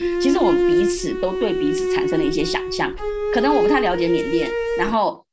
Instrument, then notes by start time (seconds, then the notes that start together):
viola
0.00 F4
0.97 F#4
2.98 G#4
3.92 A#4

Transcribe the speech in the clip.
其实我们彼此都对彼此产生了一些想象。可能我不太了解缅甸，然后。